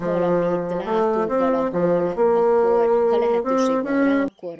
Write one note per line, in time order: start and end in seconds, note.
0.00 0.84 F3
0.84 1.27 A3
1.28 1.71 C4
1.72 2.15 F3
2.15 3.43 A#3
3.43 3.83 C4
3.83 4.26 C#4